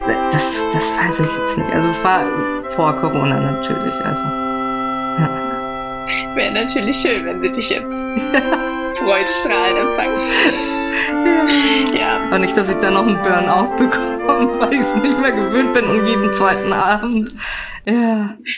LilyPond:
<<
  \new Staff \with { instrumentName = "oboe" } { \time 4/4 \tempo 4 = 114 c''2 b'4 c''4 | d''4 e''2.~ | e''1~ | e''2. g''4~ |
g''4 a''4 g''2 | a''4 f''4 e''2 | d''2 c''4 d''8 dis''8 | f''4 e''4 d''2 | }
  \new Staff \with { instrumentName = "flute" } { \time 4/4 g'4 a'4 b'4 a'4 | g'1~ | g'1~ | g'1 |
c''2 d''4 c''8 ais'8 | a'2.~ a'8 g'8 | f'4 g'4. f'4. | g'8 gis'8 g'8 a'8 b'2 | }
  \new Staff \with { instrumentName = "clarinet" } { \time 4/4 e'1 | d'4 c'2.~ | c'1~ | c'2.~ c'8 d'8 |
e'4 f'8 e'16 f'4~ f'16 e'4~ | e'4 d'2 cis'4 | a4 ais4 c'4 ais8 c'8 | d'4 e'8 f'8 g'2 | }
  \new Staff \with { instrumentName = "bassoon" } { \time 4/4 c'4 a4 gis4 a4 | b4 c'2. | c1~ | c2 c'2~ |
c'4 f'4 ais4 c'4 | cis'4 d'4 a2 | d4 g4 a4 ais4 | b4 c'4 g2 | }
>>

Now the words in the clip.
das, das weiß ich jetzt nicht. Also es war vor Corona natürlich, also. Ja. Wäre natürlich schön, wenn sie dich jetzt ja. Freudstrahlen empfangen. Ja. ja. Und nicht, dass ich da noch einen Burnout bekomme, weil ich es nicht mehr gewöhnt bin und jeden zweiten Abend. Ja.